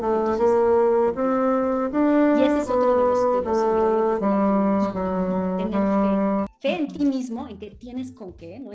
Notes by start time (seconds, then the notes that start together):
0.00 A3
0.37 A#3
1.15 C4
1.91 D4
2.66 B3
3.44 A3
4.19 G3
4.93 F#3
5.71 G3